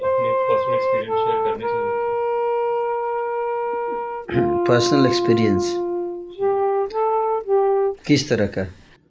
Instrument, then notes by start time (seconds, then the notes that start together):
saxophone
0.00 C5
1.04 A4
1.60 A#4
4.25 F4
6.35 G4
6.90 A4
7.43 G4